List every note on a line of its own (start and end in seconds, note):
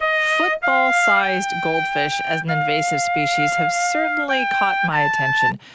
0.00 0.58 D#5
0.62 1.22 F5
1.22 2.45 G5
2.47 4.28 F5
4.28 4.90 G5
4.91 5.52 A5